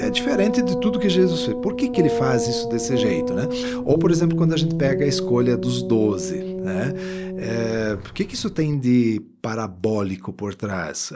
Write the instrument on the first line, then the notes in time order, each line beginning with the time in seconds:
tuba
0.00 B3
1.94 A#3
2.89 B3
3.89 E3
4.84 F#3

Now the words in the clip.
é, é diferente de tudo que Jesus fez. Por que, que ele faz isso desse jeito, né? Ou, por exemplo, quando a gente pega a escolha dos doze, né? É, o que, que isso tem de parabólico por trás?